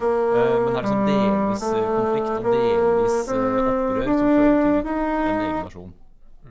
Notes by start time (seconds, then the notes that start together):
0.00 A#3
0.81 G3
1.59 A3
2.43 A#3
3.26 C4
4.04 D4
4.84 D#4